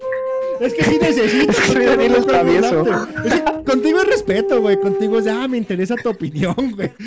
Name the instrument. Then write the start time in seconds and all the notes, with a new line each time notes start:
horn
0.00 C5
0.61 A#4
1.21 G#4
1.52 G4
2.72 F4
3.03 D#4
3.65 G#4
4.24 G4